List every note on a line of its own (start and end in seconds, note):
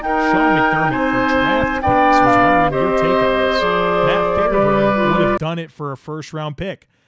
0.00 0.90 D#4
0.00 1.80 D#4
0.00 0.91 A#4
0.00 0.90 G5
0.90 1.83 C4
0.90 1.81 C5
0.90 1.80 G#5
1.81 2.71 B3
1.81 2.69 D4
1.81 2.71 D5
1.81 2.25 G5
2.25 2.70 F5
2.69 3.60 C4
2.69 3.57 G4
2.69 4.50 C5
2.69 3.60 D#5
3.57 4.49 F3
3.57 4.47 G#4
3.57 5.37 D5
4.48 5.37 G3
4.48 4.92 G4
4.48 5.37 B4
4.95 5.37 F4